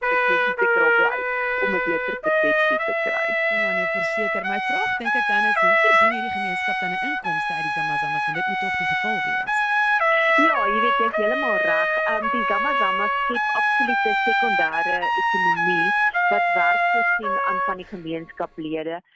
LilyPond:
\new Staff \with { instrumentName = "trumpet" } { \time 4/4 \tempo 4 = 108 b'4 ais'4 b'2 | dis''4 e''2. | fis''4 gis''4 e''4 fis''4~ | fis''4 gis''2 fis''4~ |
fis''4 gis''4 e''4 cis''4 | dis''2 cis''2 | gis''4 g''4. gis''8 ais''4 | gis''4 f''2 cis''4 | }